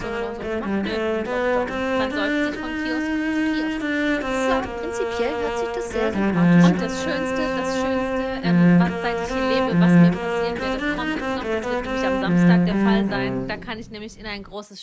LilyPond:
\new Staff \with { instrumentName = "cello" } { \time 4/4 \tempo 4 = 142 ais4 a8 g8 a4 b4 | c'4 d'4 dis'2~ | dis'4 d'4 c'4 ais4~ | ais2 a8 g8 f4 |
c'1 | f4 ais4 c'4 f4 | ais4 c'8 d'8 dis'8 c'8 a8 b8 | c'4 f4 g4 c4 | }